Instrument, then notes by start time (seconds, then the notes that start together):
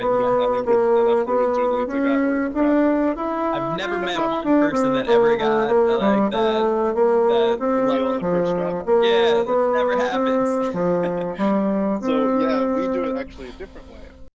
bassoon
0.00 B3
0.65 A#3
1.25 B3
1.86 C#4
2.53 D4
3.16 E4
3.81 F4
4.13 E4
4.44 D4
4.71 C4
5.06 A#3
5.37 A3
5.67 A#3
5.99 G3
6.32 A3
6.94 A#3
7.59 C4
8.20 F3
8.85 A#3
9.45 B3
10.11 C4
10.73 F3
11.37 G3
12.00 C4